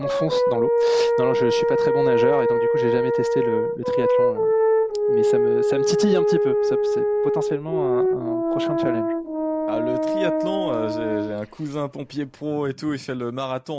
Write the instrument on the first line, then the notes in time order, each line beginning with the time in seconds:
horn
0.00 C#5
0.28 B4
0.54 A#4
3.81 B4
4.35 A4
4.89 G#4
7.68 F#4
8.19 E4
9.24 D#4